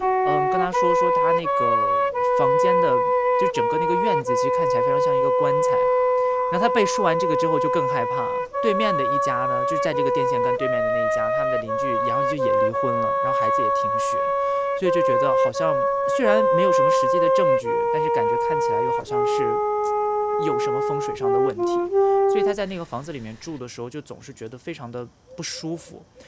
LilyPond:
\new Staff \with { instrumentName = "saxophone" } { \time 4/4 \tempo 4 = 85 fis'4 b'4 cis''4 b'4~ | b'4 ais'4 b'2~ | b'1 | cis''2 b'4 dis''4~ |
dis''8 cis''4 c''8 cis''2~ | cis''4 c''4 cis''4 c''4~ | c''4 ais'2 gis'4~ | gis'2 g'8 f'8 g'4 | }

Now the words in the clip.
嗯，跟他说说他那个房间的，就整个那个院子其实看起来非常像一个棺材。然后他被说完这个之后就更害怕。对面的一家呢，就是在这个电线杆对面的那一家，他们的邻居然后就也离婚了，然后孩子也停学，所以就觉得好像虽然没有什么实际的证据，但是感觉看起来又好像是有什么风水上的问题。所以他在那个房子里面住的时候，就总是觉得非常的不舒服。